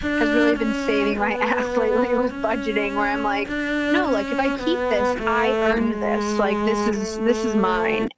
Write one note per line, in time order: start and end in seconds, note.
0.02 0.56 D4
0.56 1.13 C#4
1.17 2.30 B3
2.30 3.45 C#4
3.48 4.04 D4
4.04 4.58 C#4
4.58 5.16 B3
5.19 5.76 A3
5.78 6.93 G#3
6.94 8.08 A3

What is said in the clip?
has really been saving my ass lately with budgeting where i'm like no like if i keep this i earned this. Like this is this is mine.